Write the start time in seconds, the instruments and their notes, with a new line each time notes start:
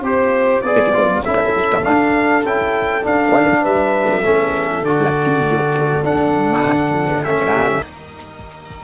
0.00 tuba C4, trombone G4, horn C5, trumpet C5
0.61 tuba B3, trombone G#4, trumpet D5, horn D5
0.93 trombone F4
1.22 tuba C#4, trombone E4, horn A4, trumpet E5
1.83 trombone D4, tuba D4, trumpet F5
2.44 tuba C#4, trombone E4, trumpet G5
3.02 trombone D4, tuba D4, trumpet F5
3.61 tuba G3, horn B4, trumpet E5
4.22 tuba A3, trombone C#4, horn A4
4.82 tuba D3, trombone F#4, trumpet D5
6.04 tuba D4, trombone D4, trumpet F#5
6.65 tuba D3
7.24 tuba A3, trombone C#4, trumpet E5
7.51 horn G4